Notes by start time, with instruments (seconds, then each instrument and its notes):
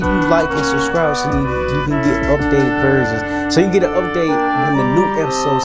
0.00 bassoon B3, clarinet D4, oboe F#4, flute B4
0.46 bassoon A#3, clarinet C#4, flute C#5
0.92 clarinet B3, bassoon B3, flute D5
1.42 clarinet F#4, oboe B4
1.85 bassoon C#4, clarinet E4, oboe A4, flute E5
2.37 bassoon D4, clarinet D4, flute F#5
3.78 clarinet A4, oboe D5
4.25 bassoon A#3, clarinet D4, flute G5
4.52 bassoon A3
4.73 bassoon G3, clarinet G4, flute A#5
5.18 bassoon C4, oboe D#5, flute A5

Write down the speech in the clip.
you like and subscribe so you, you can get updated versions. So you get an update when the new episodes